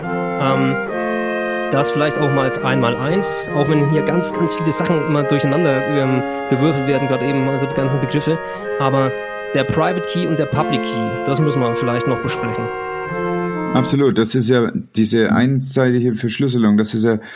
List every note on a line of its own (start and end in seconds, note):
0.00 0.43 F3
0.00 0.86 C4
0.00 0.45 A4
0.00 0.88 F5
0.43 0.86 G3
0.43 0.87 A#4
0.87 1.71 A3
0.87 2.59 F4
0.87 1.73 C5
0.87 1.72 D#5
1.71 2.14 A#3
1.71 3.44 A#4
1.71 2.58 D5
2.16 2.58 G#3
2.58 3.01 G3
2.58 3.02 D#4
2.58 4.31 D#5
3.02 3.47 D#3
3.02 3.45 G4
3.45 3.87 F3
3.45 3.66 F4
3.45 3.88 G#4
3.66 5.16 D#4
3.87 4.30 G3
3.87 4.31 A#4
4.31 6.03 G#3
4.31 4.74 G#4
4.31 5.17 C5
4.74 5.17 A#4
5.17 6.88 G#4
5.17 6.02 C5
5.17 6.01 D#5
6.01 6.46 C#4
6.01 8.59 C#5
6.01 7.72 F5
6.48 6.86 C4
6.86 7.27 A#3
6.86 8.60 A#4
7.27 7.70 G#3
7.73 8.58 F#3
7.73 10.53 D#5
8.58 10.51 G#3
8.58 10.51 G#4
8.58 11.37 C5
10.51 11.36 A3
10.51 12.22 F4
10.51 11.39 F5
11.37 12.24 A#3
11.37 13.09 A#4
11.37 12.23 C#5
12.23 13.08 D#3
12.23 13.09 F#4
12.23 13.94 C5
13.08 13.94 F3
13.08 13.51 F4
13.08 13.95 A4
13.51 13.94 D#4